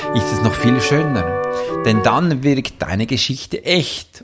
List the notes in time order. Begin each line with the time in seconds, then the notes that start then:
0.00 D3 D4 F#4 D5
0.57 D4 F#4 A4
0.83 C#4
1.11 B3 B4
1.66 E3 G4 C#5
1.92 F#3 F#4 A#4